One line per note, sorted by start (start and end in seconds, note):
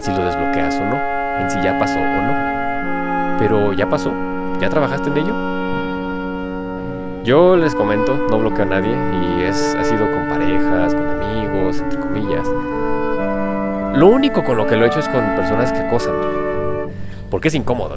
0.00 2.81 C#4
0.00 7.54 C#4
0.00 3.75 G#4
0.00 2.84 F5
2.81 3.75 F3
2.81 3.78 G#5
3.77 7.51 F#3
3.77 7.54 A#4
3.77 13.14 F#5
7.51 8.45 B3
7.51 14.55 D4
7.51 8.48 B4
8.47 9.41 F#3
8.47 12.22 A4
9.42 10.33 D3
10.33 11.73 D4
11.76 12.21 C#4
12.21 12.68 B3
12.21 14.09 B4
12.70 13.17 A3
13.14 14.10 G3
13.14 14.55 E5
14.09 15.97 A3
14.09 16.90 A4
14.55 14.76 C#4
14.55 15.03 D5
14.76 14.99 B3
15.01 15.94 C#4
15.01 15.97 E5
15.94 16.90 D3
15.94 16.88 F#4
15.94 16.91 D5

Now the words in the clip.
si lo desbloqueas o no, en si ya pasó o no. Pero ya pasó, ya trabajaste en ello. Yo les comento, no bloqueo a nadie y es ha sido con parejas, con amigos, entre comillas. Lo único con lo que lo he hecho es con personas que acosan. Porque es incómodo,